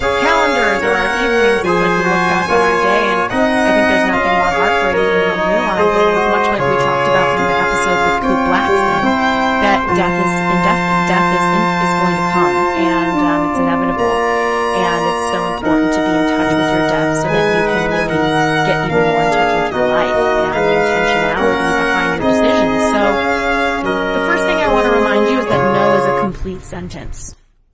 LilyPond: <<
  \new Staff \with { instrumentName = "violin" } { \time 4/4 \tempo 4 = 73 f''4 fis''4 gis''2 | fis''4 f''4 dis''2 | cis''4 f''4 g''2 | a''1~ |
a''4 ais''2 fis''4~ | fis''4 gis''8 fis''16 gis''16 fis''4 f''4 | dis''4 f''4 fis''4 dis''4 | f''4 dis''2 cis''4 | }
  \new Staff \with { instrumentName = "trumpet" } { \time 4/4 cis''2 c''4 cis''4 | dis''4. cis''4. c''4 | gis'2 cis''4 c''4~ | c''1 |
d''2. ais'4~ | ais'4 b'4 ais'4. gis'8 | fis'4 b'4 ais'4 gis'4~ | gis'4 ais'4 gis'2 | }
  \new Staff \with { instrumentName = "trombone" } { \time 4/4 gis'4 ais'4 gis'8 fis'8 f'4 | dis'4 f'8 gis'8 ais'8 dis'8 gis'8 fis'8 | f'2. e'4 | f'1~ |
f'2. dis'4~ | dis'2. d'4 | dis'2 cis'4 dis'4 | cis'2 c'4 f'4 | }
  \new Staff \with { instrumentName = "tuba" } { \time 4/4 cis'4 ais4 f4 ais4 | c'4 cis'4 fis4 gis4 | cis4 cis'4 c'8 g8 c'4 | f2. f'8 e'8 |
d'8 c'8 ais2 dis'4 | dis4 gis4 dis4 ais4 | b8 ais8 gis4 ais4 c'4 | cis'4 fis4 gis4 cis4 | }
>>